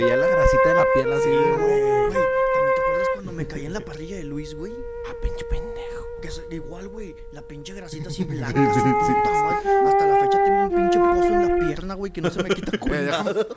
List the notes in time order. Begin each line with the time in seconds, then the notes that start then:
0.00 C5
1.03 A#4
1.56 G#4
2.14 C5
3.18 A#4
8.54 G#4
9.63 G4
10.68 F4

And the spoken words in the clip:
veía la grasita de la piel así Sí, de... Güey. Güey, ¿también te acuerdas cuando me caí en la parrilla de Luis, güey? Ah, pinche pendejo. Que es igual, güey, la pinche grasita así blanca, su puta madre. Hasta la fecha tengo un pinche pozo en la pierna, güey, que no se me quita con deja- nada.